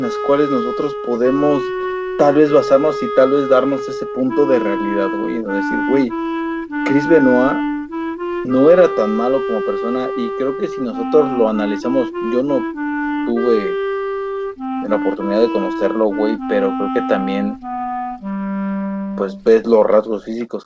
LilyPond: \new Staff \with { instrumentName = "clarinet" } { \time 4/4 \tempo 4 = 99 gis'2 fis'2 | gis'2. e'4~ | e'4 d'4 e'4 d'4~ | d'4 e'8 f'8 g'2~ |
g'2 c'4 d'8 e'8 | f'8 e'8 d'4 g'2 | c'8 d'8 e'4. d'8 c'4~ | c'4 b4 g2 | }